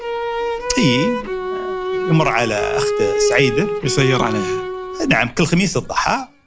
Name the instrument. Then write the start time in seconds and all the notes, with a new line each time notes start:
violin
0.00 A#4
0.60 B4
1.26 F#4
2.53 G#4
3.83 F#4